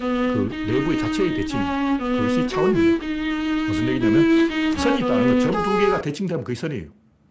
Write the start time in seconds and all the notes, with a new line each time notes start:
0.00 B3
0.51 D#4
1.50 C#4
1.99 B3
2.51 F#4
2.74 E4
3.01 D#4
4.00 E4
4.49 D#4
4.76 C#4
5.00 B3
5.53 G#4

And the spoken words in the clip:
그 내부의 자체의 대칭, 그것이 차원입니다. 무슨 얘기냐면 선이 있다는 건 점 두 개가 대칭되면 그게 선이에요.